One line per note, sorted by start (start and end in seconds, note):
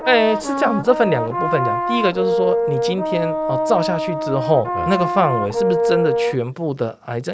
0.00 0.42 D#4
0.42 0.85 C#4
0.88 1.30 D#4
1.30 2.12 F4
2.12 2.97 A#3
2.97 4.64 D#4
4.64 5.48 F4
5.51 6.35 A#3